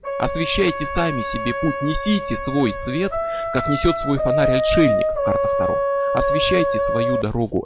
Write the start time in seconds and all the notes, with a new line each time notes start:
0.03 C#5
3.11 E5
4.17 D#5
5.16 C#5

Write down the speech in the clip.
Освещайте сами себе путь, несите свой свет, как несет свой фонарь отшельник в картах Таро. Освещайте свою дорогу.